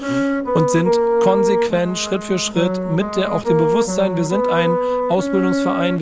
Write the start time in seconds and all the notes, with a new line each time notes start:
0.00 C#4
0.44 B3
0.83 A#3
1.69 G#3
2.54 F#3
2.99 G#3
3.43 A#3
3.86 F#3
4.28 B3
5.16 C#4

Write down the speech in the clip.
Mhm. Und sind konsequent, Schritt für Schritt, mit der, auch dem Bewusstsein, wir sind ein Ausbildungsverein,